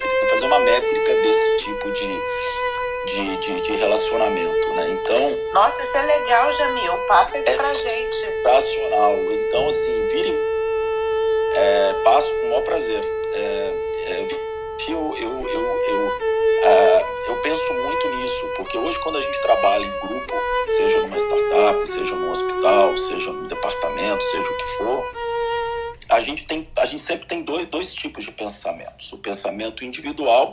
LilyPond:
\new Staff \with { instrumentName = "violin" } { \time 4/4 \tempo 4 = 74 c''8 b'8 a'4 b'2 | a'2. b'4~ | b'4 a'2.~ | a'1~ |
a'2. b'4 | a'4 b'2 cis''4~ | cis''4 b'8 a'8 gis'4 fis'4~ | fis'4 b'2 ais'4 | }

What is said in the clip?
fazer uma métrica desse tipo de, de, de, de, relacionamento, né? Então... Nossa, isso é legal, Jamil. Passa isso é pra gente. Sensacional. Então, assim, vire... É, passo com o maior prazer. É, é, eu, eu, eu, eu, uh, eu penso muito nisso, porque hoje quando a gente trabalha em grupo, seja numa startup, seja num hospital, seja num departamento, seja o que for, a gente tem a gente sempre tem dois, dois tipos de pensamentos o pensamento individual